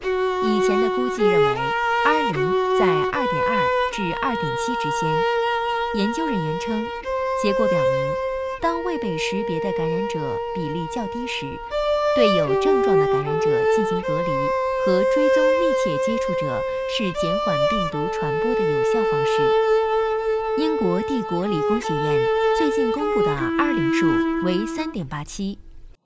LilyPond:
\new Staff \with { instrumentName = "violin" } { \time 4/4 \tempo 4 = 77 fis'4. gis'8 ais'4 fis'4 | b'4 ais'2.~ | ais'4 c''2 ais'4~ | ais'2. d''4 |
g'4 a'4 c''2~ | c''2 d''4 a'4~ | a'2.~ a'8 gis'8 | a'4. gis'8 e'2 | }